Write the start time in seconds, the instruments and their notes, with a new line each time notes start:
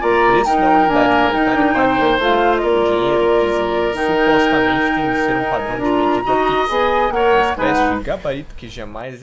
0.00 bassoon A#3, clarinet F4, oboe D5, flute A#5
0.45 clarinet D#4, bassoon D#4, oboe A#4, flute G5
0.88 clarinet A#3, bassoon D4, flute G#5
1.31 clarinet D#4, bassoon D#4, flute G5
1.54 bassoon D4
1.74 bassoon C4, oboe C5
2.00 bassoon A#3
2.18 bassoon A3, clarinet F4, flute F5
2.56 oboe A#4, flute D#5
2.63 bassoon A#3, flute D5
3.93 bassoon D#3, clarinet D#4, flute G5
5.37 bassoon D#4
5.58 flute G#5
5.77 bassoon D4, clarinet F4, flute A#5
6.24 bassoon D#4, clarinet F#4, oboe D#5
6.68 bassoon B3, clarinet G#4, flute G#5
7.10 bassoon A#3, clarinet A#4, oboe C#5, flute F#5
7.56 bassoon G#3, clarinet D#4, oboe B4, flute G#5
7.65 flute F#5